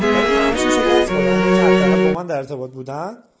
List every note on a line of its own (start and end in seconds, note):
0.00 0.25 G#3
0.00 0.27 B3
0.00 0.54 G#4
0.00 0.54 E5
0.25 0.52 A#3
0.25 0.54 C#4
0.53 1.07 B3
0.53 0.81 D#4
0.53 0.82 F#4
0.53 1.07 D#5
0.82 1.05 F4
0.82 1.07 G#4
1.05 2.15 F#3
1.05 2.13 F#4
1.05 2.15 A#4
1.05 2.15 C#5